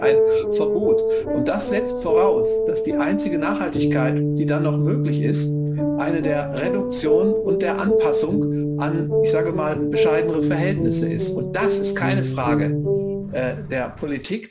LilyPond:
\new Staff \with { instrumentName = "tuba" } { \time 4/4 \tempo 4 = 145 a4 gis4 a4 d'8 cis'8 | b4 a2 d'4~ | d'4 d2.~ | d2 d'4 cis'4 |
b4 a4 g4 a4 | d2 a4 fis8 d8 | a4 d4 e4 fis4 | g4 c4 d4 g4 | }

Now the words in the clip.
ein Verbot. Und das setzt voraus, dass die einzige Nachhaltigkeit, die dann noch möglich ist, eine der Reduktion und der Anpassung an, ich sage mal, bescheidenere Verhältnisse ist. Und das ist keine Frage äh, der Politik,